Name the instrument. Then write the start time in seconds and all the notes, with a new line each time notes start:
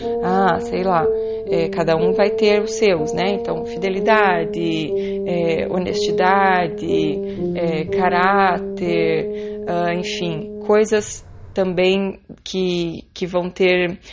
tuba
0.00 A#3
0.97 A3
1.46 G3
1.96 A3
2.96 A#3
3.94 G#3
4.86 G3
5.86 G#3
6.87 G3
7.36 F3
7.86 G3
8.83 G#3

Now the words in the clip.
Ah, sei lá, é, cada um vai ter os seus, né? Então, fidelidade, é, honestidade, é, caráter, uh, enfim, coisas também que, que vão ter